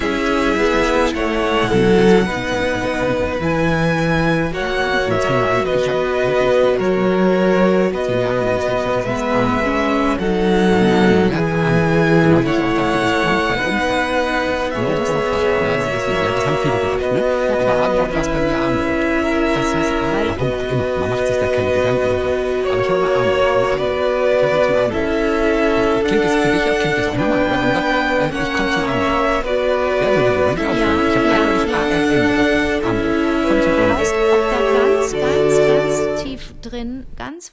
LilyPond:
<<
  \new Staff \with { instrumentName = "violin" } { \time 4/4 \tempo 4 = 53 e''4 fis''2 gis''4 | fis''8 e''8 dis''4 cis''4 dis''4 | e''4 fis''4 gis''4 fis''4~ | fis''4 e''2 dis''4 |
e''2 dis''2 | cis''4 d''4 e''4 fis''4 | g''4 fis''8 e''8 d''4 e''4 | fis''4 e''2 d''4 | }
  \new Staff \with { instrumentName = "violin" } { \time 4/4 gis'4 cis''8 a'8 b'2 | cis''4 b'4 ais'4 b'4~ | b'4 a'4 gis'4 cis''4 | b'4 cis''2 b'4~ |
b'4 ais'4 b'2 | cis''4 b'4 a'2 | b'4 cis''4 b'4 a'4~ | a'4. b'8 cis''4 a'4 | }
  \new Staff \with { instrumentName = "viola" } { \time 4/4 e'2 dis'4 e'4 | fis'1 | b8 cis'8 dis'4 e'2 | dis'4 gis'4 fis'2 |
e'2 fis'2~ | fis'2 e'4 d'4~ | d'4 cis'4 fis'4 e'4 | d'4 e'4 a'8 g'8 fis'4 | }
  \new Staff \with { instrumentName = "cello" } { \time 4/4 cis'8 b8 a8 fis8 b4 e4 | ais4 b4 fis4 b4 | gis4 fis4 e4 a4 | b2 ais4 b4 |
cis'2 b2 | ais4 b4 cis'4 d'4 | b4 ais4 b4 cis'4 | d'4 cis'4 a4 d4 | }
>>